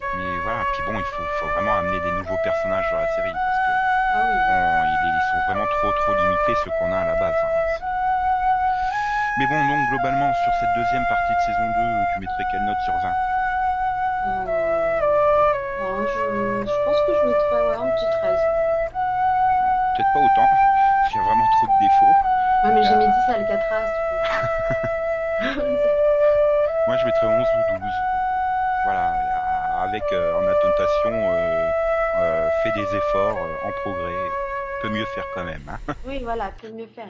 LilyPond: \new Staff \with { instrumentName = "flute" } { \time 4/4 \tempo 4 = 54 cis''4 d''4 e''4 fis''4~ | fis''4 d''4 e''4 fis''4 | gis''4 f''2 fis''4~ | fis''4 e''8 d''8 cis''4 d''4 |
e''4 fis''4 g''4 a''8 g''8 | fis''4 e''2 d''4 | e''4 fis''2 d''4 | e''4. d''8 cis''2 | }